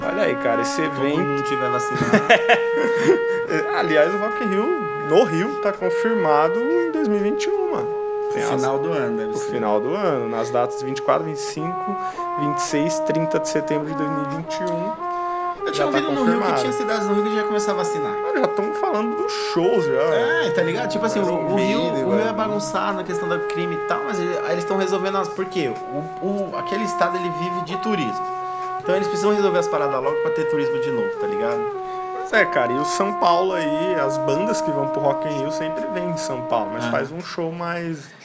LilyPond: \new Staff \with { instrumentName = "trombone" } { \time 4/4 \tempo 4 = 52 cis'4 gis'4 ais'4 gis'4~ | gis'4 ais'4 gis'2~ | gis'2 fis'8 f'8 dis'4 | cis'8 dis'8 f'8 g'8 gis'2~ |
gis'4 ais'4 dis'2 | gis'2 fis'4 f'4 | fis'4 gis'4 ais'4 gis'8 fis'8 | f'4 dis'2. | }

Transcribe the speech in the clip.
Olha aí, cara, esse Todo evento. mundo tiver vacinado. Aliás, o Rock in Rio, no Rio, tá confirmado em 2021, mano. Tem no as- final do ano, deve no ser. final do ano, nas datas 24, 25, 26, 30 de setembro de 2021. Eu tinha já tá ouvido no Rio que tinha cidades no Rio que já ia começar a vacinar. Mano, já estamos falando dos shows já. É, tá ligado? Tipo assim, o, o Rio, o Rio é bagunçado na questão do crime e tal, mas ele- aí eles estão resolvendo as. Por quê? O, o, aquele estado ele vive de turismo. Então eles precisam resolver as paradas logo pra ter turismo de novo, tá ligado? Pois é, cara, e o São Paulo aí, as bandas que vão pro Rock in Rio sempre vêm em São Paulo, mas Aham. faz um show mais...